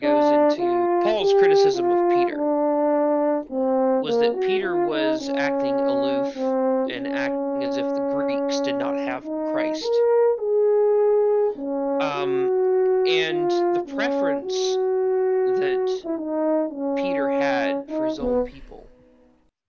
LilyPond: \new Staff \with { instrumentName = "horn" } { \time 4/4 \tempo 4 = 104 d'4 f'4 g'4 f'4 | d'2 c'4 ais8 fis'8 | f'8 dis'8 cis'2 c'4 | cis'1 |
dis'4 ais'4 gis'2 | cis'4 fis'2 f'4 | cis'4 fis'2~ fis'8. e'16 | dis'4 cis'2 dis'8 b8 | }